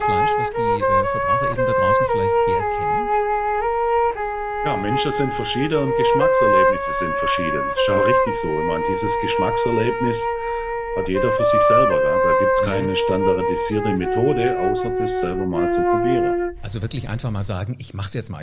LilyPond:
\new Staff \with { instrumentName = "flute" } { \time 4/4 \tempo 4 = 116 gis'4 ais'8 c''8 cis''4 c''4 | ais'4 gis'2 ais'4 | gis'2. ais'4 | c''4 cis''2 c''4 |
ais'1~ | ais'4. c''8 d''4 c''4~ | c''8 ais'2 gis'8 fis'4~ | fis'2 f'2 | }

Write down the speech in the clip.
Fleisch, was die äh, Verbraucher eben da draußen vielleicht eher kennen? Ja, Menschen sind verschieden und Geschmackserlebnisse sind verschieden. Das ist auch richtig so. Ich meine, dieses Geschmackserlebnis hat jeder für sich selber. Gell? Da gibt's mhm. keine standardisierte Methode, außer das selber mal zu probieren. Also wirklich einfach mal sagen, ich mach's jetzt mal.